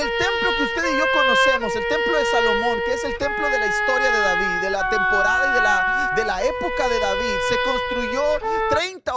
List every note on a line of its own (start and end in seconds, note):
0.00 0.80 A#4
0.82 1.60 C5
1.60 3.20 A#4
3.20 4.77 G#4
4.77 6.37 F#4
6.40 8.40 B4
8.41 8.80 A4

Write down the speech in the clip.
el templo que usted y yo conocemos, el templo de Salomón, que es el templo de la historia de David, de la temporada y de la, de la época de David, se construyó 30